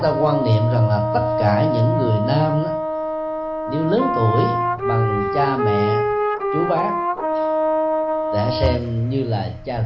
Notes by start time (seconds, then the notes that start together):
0.00 D#4
3.97 F4
4.78 G4
5.57 G#4
6.39 G4
6.75 F4
7.20 D#4